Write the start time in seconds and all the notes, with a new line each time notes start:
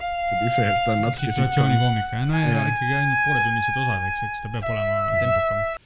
0.00 F5
1.17 F#5
2.31 G#5
4.62 E5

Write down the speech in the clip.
To be fair, ta on natuke. situatsioonikoomika, no ja, ja ikkagi ainult pooletunnised osad, eks, eks ta peab olema mm -hmm. tempokam.